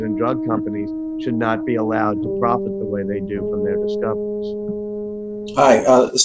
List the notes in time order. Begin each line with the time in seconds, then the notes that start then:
0.00 D#4
2.23 G3
3.35 G#3
5.56 C#4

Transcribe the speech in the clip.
and drug companies should not be allowed to profit the way they do from their discoveries. Hi, uh, this